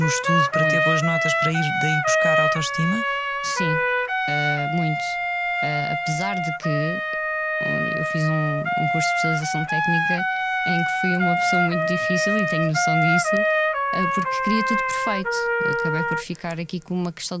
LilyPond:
\new Staff \with { instrumentName = "trumpet" } { \time 4/4 \tempo 4 = 118 b'8 cis''8 dis''4 e''4 fis''4 | dis''4 cis''2 b'4 | fis''4 f''2.~ | f''4 dis''2.~ |
dis''4 f''4. fis''8 gis''4 | fis''2 f''4 dis''4~ | dis''4 f''4 dis''4 cis''4 | c''2 ais'2 | }